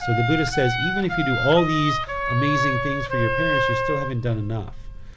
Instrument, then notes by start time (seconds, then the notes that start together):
oboe
0.00 F5
0.51 F#5
1.09 F5
1.55 D#5
2.07 C#5
3.09 C5